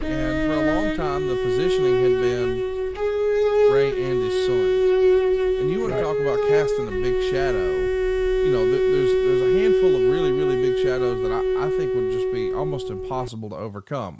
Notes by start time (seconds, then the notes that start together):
0.01 D#4
0.98 F#4
2.95 G#4
3.91 F#4
5.90 G#4
6.89 F#4